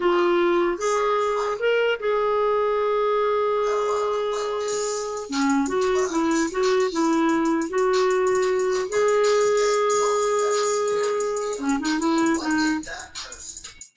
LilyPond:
\new Staff \with { instrumentName = "clarinet" } { \time 4/4 \tempo 4 = 150 f'2 gis'2 | ais'4 gis'2.~ | gis'1~ | gis'4~ gis'16 cis'4 fis'4 e'8.~ |
e'16 fis'4 e'2 fis'8.~ | fis'2~ fis'16 gis'4.~ gis'16~ | gis'1~ | gis'4 cis'8 dis'8 e'4 dis'4 | }